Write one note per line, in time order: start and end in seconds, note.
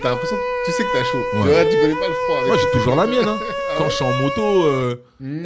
0.00 1.45 B4
1.47 1.91 A4
1.91 2.88 B4
2.89 4.83 C#5